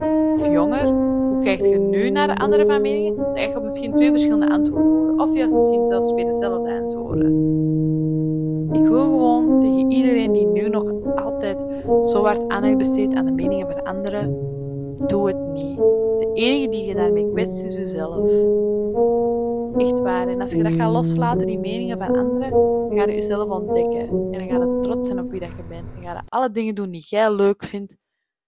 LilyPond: \new Staff \with { instrumentName = "tuba" } { \time 4/4 \tempo 4 = 76 dis'8 d'8 c'4 g4 gis4 | cis'4 d'4 dis'4 ais4~ | ais4 dis2 dis'4 | c'4 gis4 cis'4 ais4 |
c'4 cis'4 cis4 cis'4 | a4. gis8 fis4 gis4 | ais4 b4 e4 fis4 | b8 ais8 gis4 ais8 fis8 b4 | }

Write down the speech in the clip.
of jonger. Hoe kijk je nu naar de andere van meningen? Dan krijg je misschien twee verschillende antwoorden horen. Of juist misschien zelfs twee dezelfde antwoorden. Ik wil gewoon tegen iedereen die nu nog altijd zo hard aandacht besteedt aan de meningen van anderen, doe het niet. De enige die je daarmee kwetst is jezelf. Echt waar. En als je dat gaat loslaten, die meningen van anderen, dan ga je jezelf ontdekken. En dan ga je trots zijn op wie dat je bent. En ga je alle dingen doen die jij leuk vindt,